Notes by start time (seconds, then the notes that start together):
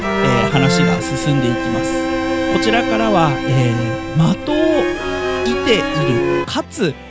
0.00 G3 G4 A#4 E5
0.50 F3 A4 C5 F5
0.99 C4 E4 G5
4.46 F4 G#5
4.72 D#4 C#5
4.95 C#4 F#4 D#5
5.22 C4
5.47 C#4 C#5
5.74 D#4
5.95 C#3 F4
6.22 B4